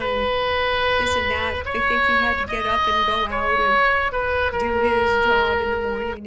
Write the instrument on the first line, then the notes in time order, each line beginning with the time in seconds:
oboe
0.00 B4
1.65 C#5
2.47 D#5
3.30 C#5
4.11 B4
4.52 A#4